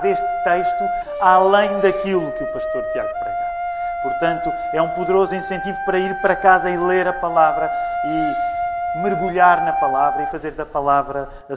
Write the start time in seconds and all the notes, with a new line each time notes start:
0.00 F5
1.05 D5
2.10 D#5
3.13 F5
5.22 G5
7.26 F5
9.34 G5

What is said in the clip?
deste texto além daquilo que o pastor Tiago pregar. Portanto, é um poderoso incentivo para ir para casa e ler a palavra e mergulhar na palavra e fazer da palavra a